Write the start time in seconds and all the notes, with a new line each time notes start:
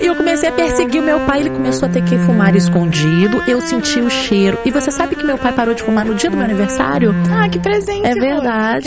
0.00 D4
0.45 B3
0.90 C4
1.36 C3
1.80 F3
2.93 F4
3.58 E4
3.80 D4
4.02 C4
4.25 A#3
4.70 C4
4.91 C#4
5.14 D4
5.37 C4
5.61 A#3
5.80 A3
6.08 A#3
6.27 G3
6.49 C4
6.91 F3